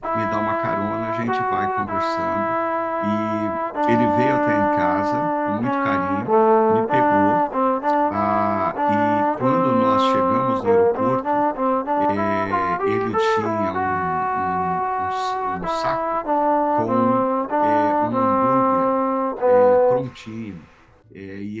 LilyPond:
\new Staff \with { instrumentName = "trombone" } { \time 4/4 \tempo 4 = 96 e'2 fis'4 e'4~ | e'2 d'2~ | d'4 cis'4 a4 d'4 | c'8 d'8 e'4 d'4 c'4~ |
c'4 ais8 c'8 d'8 c'8 d'8 e'8 | f'8 g'8 a'8 e'8 fis'2~ | fis'4 e'4 d'4 c'4 | d'4 c'2 b4 | }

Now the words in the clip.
me dar uma carona a gente vai conversando. E ele veio até em casa com muito carinho, me pegou, ah, e quando nós chegamos no aeroporto, é, ele tinha um, um, um, um saco com é, um hambúrguer é, prontinho, e